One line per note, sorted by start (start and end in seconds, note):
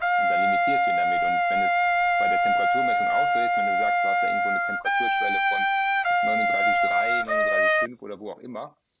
0.00 4.84 F5
4.84 6.04 G5
6.04 7.25 F5
7.27 7.86 D#5